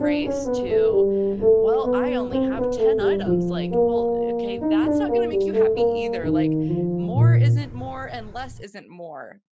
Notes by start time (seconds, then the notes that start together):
0.00 D4
0.25 C#4
0.45 B3
0.69 A3
0.92 G3
1.41 A3
1.84 B3
2.31 C4
2.58 B3
2.78 A3
2.99 G3
3.26 F3
3.71 A#3
4.61 D#4
4.86 D4
5.09 A#3
5.31 G3
5.53 A3
5.76 A#3
6.23 D#3
6.69 F3
7.14 A#2